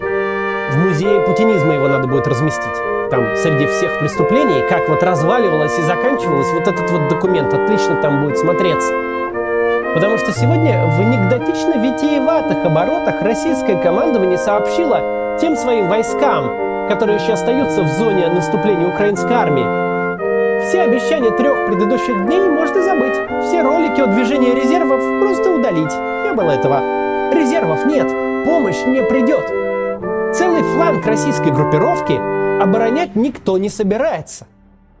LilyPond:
<<
  \new Staff \with { instrumentName = "trumpet" } { \time 4/4 \tempo 4 = 58 d''4 f''4 d''4 dis''4 | c''4 d''4 c''4 ais'4 | c''4 d''8 dis''8 f''4 g''4~ | g''2 f''2~ |
f''8 g''2 f''4 dis''8~ | dis''8 d''8 c''8 d''8 dis''8 f''4 e''8~ | e''4 f''8 g''4. e''4~ | e''4 d''8 c''8 b'8 c''8 b'4 | }
  \new Staff \with { instrumentName = "horn" } { \time 4/4 ais'4 c''4 ais'2 | c''4. ais'4 a'8 g'4 | f'2 ais'2~ | ais'4 c''2 ais'4~ |
ais'2~ ais'8 a'4 ais'8~ | ais'8 f'4. g'8 gis'8 g'4~ | g'8 a'4 g'2~ g'8 | c''8 b'8 a'8 g'8 fis'4 g'4 | }
  \new Staff \with { instrumentName = "trombone" } { \time 4/4 g'4 f'2 g'4 | f'2~ f'8 dis'8 d'4 | c'4 ais8 c'8 d'4 dis'4~ | dis'2. d'8 c'8 |
d'8 dis'4 d'4 c'4 ais8~ | ais8 f'4 cis'4 d'4 c'8~ | c'4. d'4. c'8 d'8 | e'4 a4 d'2 | }
  \new Staff \with { instrumentName = "tuba" } { \time 4/4 g4 a4 ais8. gis16 g4 | a4 ais4 f4 g4 | a4 ais4 ais,4 dis'4 | d'4 c'8 ais8 gis4 ais8 gis8 |
g8 f8 dis4. f4 g8~ | g8 a4 ais4 b4 c'8~ | c'8 a4 b4. c'8 b8 | a8 g8 fis8 e8 d4 g4 | }
>>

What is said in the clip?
В музее путинизма его надо будет разместить там среди всех преступлений, как вот разваливалось и заканчивалось, вот этот вот документ отлично там будет смотреться. Потому что сегодня в анекдотично витиеватых оборотах российское командование сообщило тем своим войскам, которые еще остаются в зоне наступления украинской армии, все обещания трех предыдущих дней можно забыть. Все ролики о движении резервов просто удалить. Не было этого. Резервов нет, помощь не придет. Целый фланг российской группировки оборонять никто не собирается.